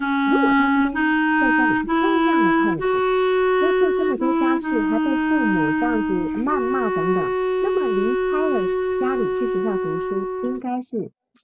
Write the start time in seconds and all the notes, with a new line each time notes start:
0.00 C#4
0.92 D#4
1.85 E4
2.77 F#4
4.17 E4
4.60 D#4
6.46 F#4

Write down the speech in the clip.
如果他今天在家里是这样的痛苦，要做这么多家事，还被父母这样子谩骂等等，那么离开了家里去学校读书，应该是